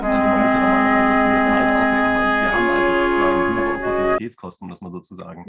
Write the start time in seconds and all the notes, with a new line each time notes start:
0.00 G#3 C4 G#4 D#5
2.51 C#3 F4 C#5
3.78 F#4 D#5